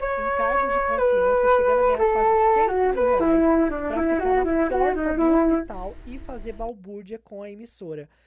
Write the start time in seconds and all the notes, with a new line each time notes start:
0.00 C#5
0.97 B4
1.98 A4
2.67 F#4
2.95 B4
3.20 E4
3.70 D4
3.95 E4
4.19 F#4
4.44 E4
4.69 F#4
4.94 D#4
5.17 E4